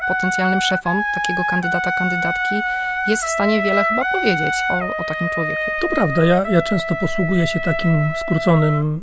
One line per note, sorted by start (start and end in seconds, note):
0.00 0.80 F#5
0.84 1.62 G#5
1.62 3.21 F#5
3.21 4.01 E5
4.01 4.80 F#5
4.80 6.40 D#5
6.43 8.83 E5